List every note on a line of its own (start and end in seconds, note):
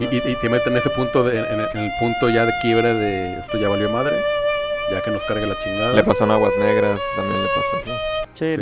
0.01 1.31 D5
1.33 1.74 D#5
1.74 3.48 F5
3.48 5.19 D5
5.19 6.06 D#5
6.09 6.96 B4
6.96 7.83 C#5
7.86 8.25 D#5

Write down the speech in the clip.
Y, y- y te meten en ese punto, de, en, en el punto ya de quiebre de esto ya valió madre, ya que nos cargue la chingada. Le pasó en Aguas Negras, también le pasó aquí. sí, sí.